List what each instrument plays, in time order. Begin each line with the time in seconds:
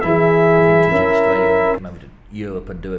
0.00 tuba E3, trombone E4, horn G#4, trumpet E5
0.90 tuba C#4, horn A#4